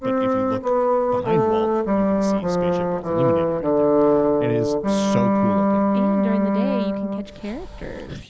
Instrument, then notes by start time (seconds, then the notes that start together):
bassoon
0.00 C4
0.62 B3
1.24 A3
1.85 G3
2.41 F3
3.02 E3
3.61 D3
4.82 G3